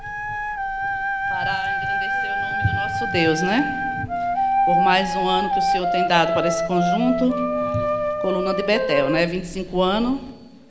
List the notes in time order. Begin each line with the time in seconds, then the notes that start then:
0.00 G#5
0.56 G5
4.07 F5
4.34 G5
4.94 G#5
5.50 G5
5.81 F5
6.10 E5
6.69 F5
6.97 E5
7.28 D5
8.71 C5